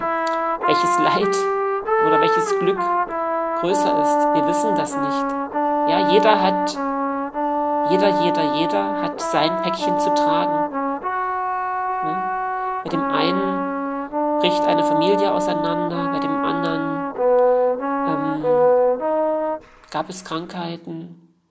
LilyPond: \new Staff \with { instrumentName = "trombone" } { \time 4/4 \tempo 4 = 98 e'4 f'4 g'4 a'4 | g'8 f'8 e'4 d'2 | cis'4 d'2 cis'4 | d'2. e'4 |
d'4. cis'8 fis'2~ | fis'4 cis'2 d'4~ | d'2 cis'2 | b4 cis'4 b4 dis'4 | }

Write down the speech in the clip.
welches Leid oder welches Glück größer ist. Wir wissen das nicht. Ja, jeder hat, jeder, jeder, jeder hat sein Päckchen zu tragen. Ne? Bei dem einen bricht eine Familie auseinander, bei dem anderen ähm, gab es Krankheiten,